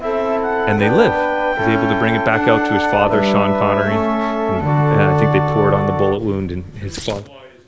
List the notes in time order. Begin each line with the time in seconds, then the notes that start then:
0.00 C4 E4 A4 E5
0.42 F#5
0.78 B3 D4 B4 G5
1.55 C#4 E4 A4
2.29 D4 F#5
3.08 G3 B4 E5
3.84 A3 C#4 A4
4.61 D3 F#4 D5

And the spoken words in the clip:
and they live. He's able to bring it back out to his father, Sean Connery, and uh, I think they pour it on the bullet wound in his father.